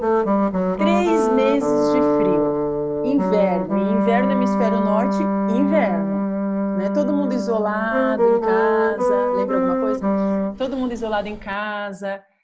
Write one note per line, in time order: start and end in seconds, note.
0.00 0.24 A3
0.24 0.50 G3
0.52 0.77 F#3
0.77 1.04 G3
1.04 1.57 A3
1.59 3.16 D3
3.16 3.67 F#3
3.67 7.89 G3
7.91 8.16 C4
8.16 8.40 A#3
8.40 8.92 A3
8.97 9.47 B3
9.47 9.99 C4
10.00 10.53 G3